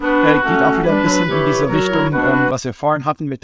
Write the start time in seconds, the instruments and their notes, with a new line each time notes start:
0.00 bassoon B3, clarinet D4, oboe F#4, flute B4
0.43 bassoon A3, clarinet C#4, flute F#4
0.82 bassoon G3, clarinet D4, oboe B4, flute B4
1.03 bassoon F#3
1.26 bassoon E3, clarinet G4, flute C#5
1.68 bassoon F#3, clarinet F#4, oboe A#4
1.89 clarinet E4
2.10 bassoon B2, clarinet D4, oboe F#4, flute B4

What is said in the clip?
Äh, geht auch wieder ein bisschen in diese Richtung, ähm, was wir vorhin hatten mit